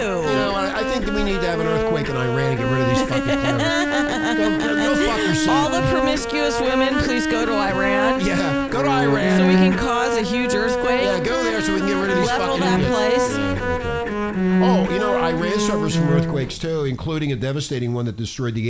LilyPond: \new Staff \with { instrumentName = "cello" } { \time 4/4 \tempo 4 = 117 ais8 c'8 cis'8 c'8 cis'8 ais8 a4 | ais4 c'4 cis'4 d'4 | dis'4 d'4 dis'4 c'4 | ais4 c'8 d'16 dis'8. cis'8 c'4 |
cis'4 cis4 fis4 ais4 | b2 e'8 dis'8 cis'8 b8 | ais8 fis8 b4 cis'8 b8 ais8 gis8 | fis4 b4 gis4 e4 | }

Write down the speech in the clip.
You know, I, I think that we need to have an earthquake in Iran and get rid of these fucking clerics. go, go, go fuck yourself. All the promiscuous women, please go to Iran. yeah, go to Iran. So we and- can cause a huge earthquake. Yeah, go there so we can get rid of these Level fucking that idiots. place. Yeah, okay. Oh, you know, Iran suffers from earthquakes too, including a devastating one that destroyed the